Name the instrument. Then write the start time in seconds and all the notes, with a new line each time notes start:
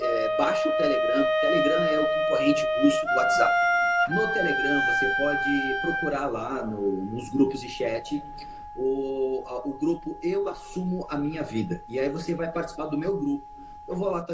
clarinet
0.00 D#5
3.05 F5
4.09 G5
6.12 G#5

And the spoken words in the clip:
é, baixa o Telegram. Telegram é o concorrente russo do WhatsApp. No Telegram, você pode procurar lá no, nos grupos de chat o, o grupo Eu Assumo a Minha Vida. E aí você vai participar do meu grupo. Eu vou lá estar